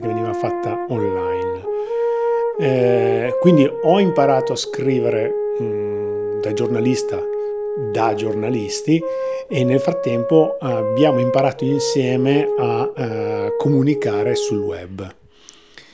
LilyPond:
\new Staff \with { instrumentName = "horn" } { \time 4/4 \tempo 4 = 130 f'2 ais'4. gis'8 | ais'4. gis'8 g'4 c''4 | ais'2 gis'2~ | gis'1~ |
gis'2.~ gis'8 c''8~ | c''8 cis''2~ cis''8 c''4~ | c''4 ais'4 gis'2 | ais'2 gis'2 | }